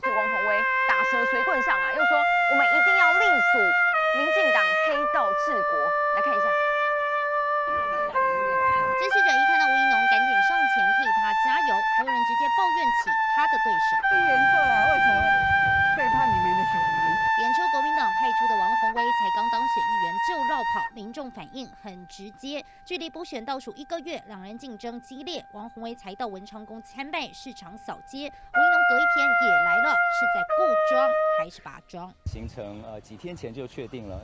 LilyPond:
\new Staff \with { instrumentName = "trumpet" } { \time 4/4 \tempo 4 = 61 c''2 f''2 | dis''4 d''2.~ | d''16 c''4 g''2 a''8.~ | a''16 ais''4 a''4 g''4.~ g''16~ |
g''16 a''2. ais''8.~ | ais''4~ ais''16 g''2~ g''8.~ | g''1~ | g''4 f''2 dis''4 | }